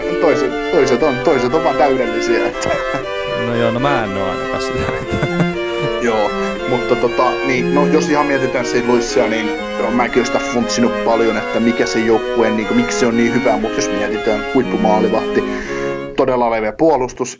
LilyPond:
<<
  \new Staff \with { instrumentName = "violin" } { \time 4/4 \tempo 4 = 119 d''8 e''8 f''4 g''8 f''8 e''4 | f''4 e''4 d''4 c''8 d''8 | e''2 f''4 d''4 | e''4 f''4 g''4 gis''4~ |
gis''4 fis''2. | f''4 dis''4 f''4 fis''4 | dis''4 f''4 fis''4 dis''4 | f''4 dis''2 cis''4 | }
  \new Staff \with { instrumentName = "violin" } { \time 4/4 a'4 d''2 c''4~ | c''8 b'8 c''4 b'4 c''8 b'8 | c''2. ais'4 | c''2 cis''4 gis'4 |
cis''8 c''8 ais'4 gis'8 ais'8 c''4 | cis''4 c''4 cis''2 | b'2 ais'4 gis'4~ | gis'4 ais'4 gis'8 fis'8 f'4 | }
  \new Staff \with { instrumentName = "viola" } { \time 4/4 f'8 g'8 a'4 g'2 | f'4 g'2~ g'8 f'8 | g'2 f'2 | g'4 f'2.~ |
f'4 fis'8 f'8 dis'4 gis'4~ | gis'2. fis'4~ | fis'4 gis'4 cis'4 dis'4 | cis'2 c'4 gis4 | }
  \new Staff \with { instrumentName = "cello" } { \time 4/4 d'4. c'8 b4 c'4 | d'4 e'8 f'8 g'8 f'8 e'8 d'8 | c'4. ais8 a8 f8 ais8 a8 | ais8 g8 a4 ais4 f4 |
ais4 dis'8 cis'8 c'8 ais8 gis4 | cis'4 gis4 cis'8 b8 ais4 | b4 ais8 gis8 ais4 c'4 | cis'4 fis4 gis4 cis4 | }
>>